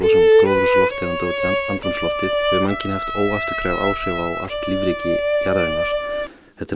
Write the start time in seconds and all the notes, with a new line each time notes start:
0.02 A4
0.45 B4
0.90 C#5
1.82 D5
2.68 E5
4.49 D5